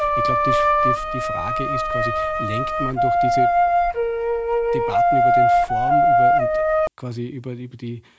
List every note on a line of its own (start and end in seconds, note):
0.00 0.95 D5
0.95 2.92 D#5
2.95 3.93 F5
3.94 4.91 A#4
4.91 5.65 F5
5.67 5.90 F#5
5.90 6.38 F5
6.38 6.87 D#5